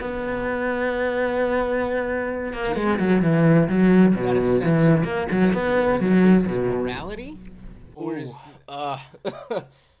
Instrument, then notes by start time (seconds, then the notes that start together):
cello
0.00 B3
2.53 A#3
2.75 G#3
2.99 F#3
3.21 E3
3.68 F#3
4.15 B2
4.63 E3
5.04 A#3
5.31 F#3
5.53 B3
5.99 F#3
6.47 B2